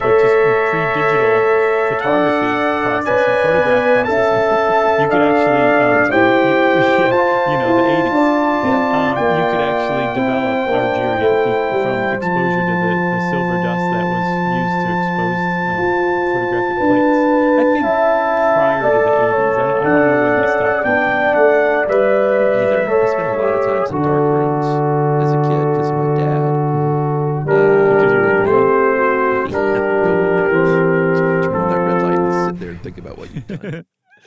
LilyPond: <<
  \new Staff \with { instrumentName = "trumpet" } { \time 4/4 \tempo 4 = 59 e''2 fis''4 gis''4 | a''4 f''4 g''4 a''4~ | a''4 g''2. | a''1~ |
a''2.~ a''8 fis''8~ | fis''8 g''8 fis''8 e''2 d''8~ | d''2. ais'4 | c''4 ais'2 a'4 | }
  \new Staff \with { instrumentName = "horn" } { \time 4/4 cis''2 d''2 | e''4 d''4 c''2 | d''2 c''2~ | c''1~ |
c''8 b'4 e''4 d''8 cis''8 d''8~ | d''2~ d''8 cis''4 a'8~ | a'2. g'4~ | g'8 fis'8 g'2 f'4 | }
  \new Staff \with { instrumentName = "trombone" } { \time 4/4 a'2. b'4 | a'2 g'4 f'4~ | f'2 e'8 d'8 e'4 | f'1~ |
f'4. e'4 a'4.~ | a'8 d'4 b'4 a'8 g'8 fis'8~ | fis'2. d'4 | c'4 d'4 c'2 | }
  \new Staff \with { instrumentName = "tuba" } { \time 4/4 a2 d'4 cis'8 b8 | cis'4 d'4 e'4 f'8 e'8 | d'8 c'8 ais4 c'8 ais8 a8 g8 | f2.~ f8 f'8~ |
f'8 d'4 cis'4 a4 d'8 | cis'8 b8 a8 g4 a4 d8~ | d2. g4 | a4 g8 f8 e4 f4 | }
>>